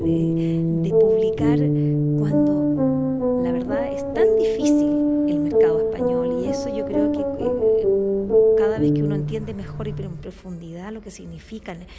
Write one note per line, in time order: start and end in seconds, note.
0.00 0.90 E3
0.90 1.36 A3
1.38 2.30 D3
2.30 2.76 D4
2.76 3.19 C4
3.19 3.65 B3
3.68 4.14 C#4
4.14 4.60 A3
4.60 5.51 D4
5.51 5.97 A3
5.98 6.44 B3
6.44 6.91 C#4
6.92 7.15 D4
7.15 7.38 C#4
7.40 7.59 B3
7.59 7.82 A3
7.82 8.28 G3
8.29 8.75 A3
8.77 9.23 D3